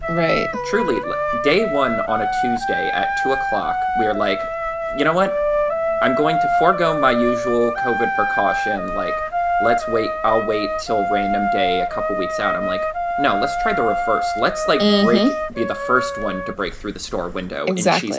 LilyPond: \new Staff \with { instrumentName = "flute" } { \time 4/4 \tempo 4 = 116 e''4 b'4 d''4 e''4 | fis''4 g''2 fis''4 | e''2 d''4 e''4 | f''4 d''2 g''4~ |
g''4 dis''4 f''4 dis''4~ | dis''4 f''2 dis''4~ | dis''4 f''2. | dis''2 cis''2 | }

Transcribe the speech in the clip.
Right. Truly, day one on a Tuesday at two o'clock, we are like, you know what? I'm going to forego my usual COVID precaution. Like, let's wait. I'll wait till random day a couple weeks out. I'm like, no, let's try the reverse. Let's like break, be the first one to break through the store window and cheese